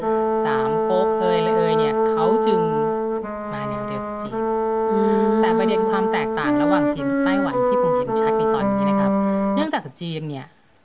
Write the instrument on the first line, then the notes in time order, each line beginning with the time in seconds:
bassoon
0.00 A3
3.22 G#3
4.30 A3
6.42 D4
6.96 C#4
7.50 B3
8.06 A3
8.59 G3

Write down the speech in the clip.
สามก๊กเอยละเอยเนี่ยเขาจึงมาแนวเดียวกับจีนแต่ประเด็นความแตกต่างระหว่างจีนกับไต้หวันที่ผมเห็นชัดในตอนนี้นะครับเนื่องจากจีนเนี่ย